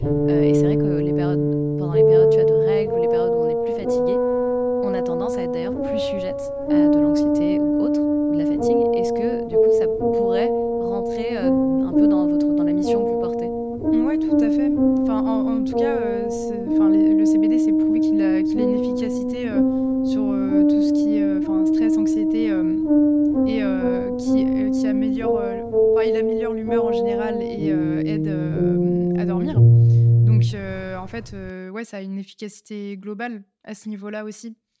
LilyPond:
\new Staff \with { instrumentName = "tuba" } { \time 4/4 \tempo 4 = 63 d2 a4 ais4 | b2 cis'4 d'4~ | d'4 ais4 a8 ais4. | c'8 d'4 ais4 dis'8 d'8 c'8~ |
c'8 ais4 dis'2 b8~ | b8 c'4 d'4 dis'4. | d'8 c'8 b8 c'4 ais8 a4 | ais4 dis4 f4 ais,4 | }